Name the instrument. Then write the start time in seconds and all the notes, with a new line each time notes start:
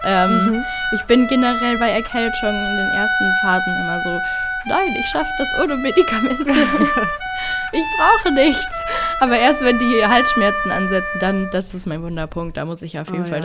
oboe
0.00 E5
0.52 F#5
1.07 E5
2.10 F#5
4.65 G5
5.18 F#5
5.67 E5
6.47 D5
7.19 F#5
7.73 A5
8.24 F#5
8.71 E5
9.26 D5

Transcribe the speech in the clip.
Ähm, mhm. Ich bin generell bei Erkältungen in den ersten Phasen immer so, nein, ich schaffe das ohne Medikamente. ich brauche nichts. Aber erst wenn die Halsschmerzen ansetzen, dann, das ist mein Wunderpunkt. Da muss ich auf jeden oh, Fall ja.